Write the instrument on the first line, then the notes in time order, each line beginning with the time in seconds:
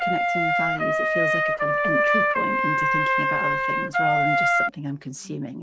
trumpet
0.00 F5
0.79 D#5
1.59 D5
2.34 C5
3.93 F5